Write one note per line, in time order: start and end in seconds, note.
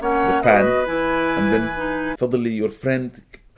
0.00 0.44 A#3
0.00 0.43 C#4
0.00 0.42 C#5
0.00 0.41 F#5
0.41 0.87 B3
0.41 0.85 F#4
0.41 2.15 B4
0.41 0.85 D#5
0.85 2.15 E3
0.85 1.72 E4
0.85 2.15 G#5
1.76 2.15 D#4